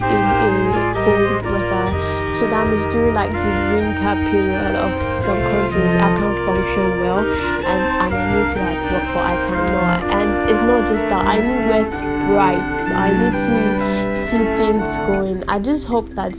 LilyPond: <<
  \new Staff \with { instrumentName = "trumpet" } { \time 4/4 \tempo 4 = 126 c''4. d''8 dis''4 d''4 | dis''2. f''4 | g''2. f''4 | dis''4 d''2 ais'4 |
a''4 f''4 g''2 | f''4 d''2 e''4~ | e''4 fis''2 a''4 | g''4 e''2 fis''4 | }
  \new Staff \with { instrumentName = "flute" } { \time 4/4 g'4 gis'4 ais'8 c''8 ais'4~ | ais'1~ | ais'2 c''2 | a'4 ais'2. |
c''4 ais'2 c''4~ | c''4 f'2 ais'4 | a'1 | b'2 a'2 | }
  \new Staff \with { instrumentName = "clarinet" } { \time 4/4 dis'4. f'8 g'4 f'4 | g'2. f'4 | dis'2. f'4~ | f'2. g'8 f'8 |
dis'4 d'4 dis'2~ | dis'4 d'2. | cis'4 d'2.~ | d'2 cis'4 a4 | }
  \new Staff \with { instrumentName = "cello" } { \time 4/4 c'8 ais8 gis4 g8 gis8 ais4 | dis2. d'4 | dis'4. d'8 c'8 ais8 a4 | f4 ais2 dis'8 d'8 |
c'4 ais4 dis'8 d'8 c'8 ais8 | gis8 f8 ais2 a8 g8 | a4 d2 fis4 | g2 a4 d4 | }
>>